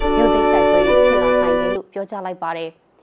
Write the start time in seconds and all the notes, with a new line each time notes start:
0.00 D4 F#4 A4 D5
0.86 B3 B4